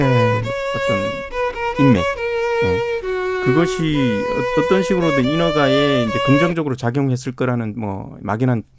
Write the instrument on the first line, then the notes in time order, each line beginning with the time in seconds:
violin
0.00 B4
0.43 C#5
1.31 B4
1.54 A#4
1.74 B4
1.95 C#5
2.16 A#4
3.02 F#4
3.93 B4
5.00 C#5
5.23 D5
6.07 C#5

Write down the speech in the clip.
그 어떤 인맥, 예. 그것이 어, 어떤 식으로든 인허가에 이제 긍정적으로 작용했을 거라는 뭐 막연한